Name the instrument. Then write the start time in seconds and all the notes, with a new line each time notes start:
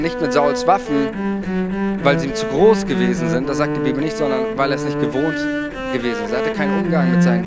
cello
0.02 B3
0.84 A3
1.14 G3
1.45 F#3
1.70 G3
2.00 E3
2.27 A3
2.59 G3
2.86 F#3
3.16 E3
3.41 D3
4.00 A3
4.56 D3
5.13 D4
5.74 C4
6.00 A#3
6.29 A3
6.55 G3
6.86 F3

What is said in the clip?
nicht mit Sauls Waffen, weil sie ihm zu groß gewesen sind, das sagt die Bibel nicht, sondern weil er es nicht gewohnt gewesen ist. Er hatte keinen Umgang mit seinen